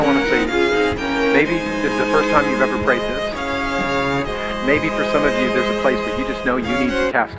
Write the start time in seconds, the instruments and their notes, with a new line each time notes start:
0.00 cello A#3, viola C#4, violin A#4 F#5
0.25 cello C4, viola D#4
0.46 cello C#4, viola F4, violin G#4 F5
0.70 cello C4, viola D#4
0.96 cello A#3, viola C#4, violin A#4 G5
1.42 cello G#3, viola D#4, violin C5 G#5
2.85 viola G#4, violin D#5
3.32 cello C#4, violin C#5 F5
3.81 cello C#3
4.24 cello G#3, violin C5 D#5
6.63 cello C#4, violin C#5 F5
6.88 viola F#4, violin C5 F#5